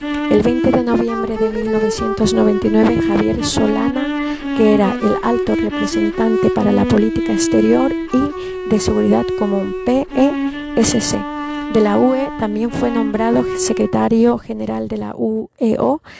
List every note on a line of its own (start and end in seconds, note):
0.01 0.43 D4
0.43 0.86 E4
0.89 1.07 F4
1.07 1.29 G4
1.35 1.53 A4
1.53 1.64 A#4
1.65 1.97 A4
1.97 2.19 G4
2.19 2.63 F#4
2.63 3.38 E4
3.38 3.49 D4
3.51 3.93 C#4
3.93 4.37 D4
4.41 4.81 C#4
4.81 4.99 B3
4.99 5.21 G4
5.24 5.46 F#4
5.48 5.70 E4
5.70 5.91 D4
5.91 6.13 E4
6.13 6.57 F#4
6.57 6.98 B3
6.98 8.07 E4
8.10 8.30 G4
8.30 10.05 F#4
10.10 10.51 C#4
10.51 12.68 D4
12.68 13.12 C#4
13.14 14.02 F#4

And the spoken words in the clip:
El 20 de noviembre de 1999, Javier Solana, que era el alto representante para la política exterior y de seguridad común PESC de la UE, también fue nombrado secretario general de la UEO,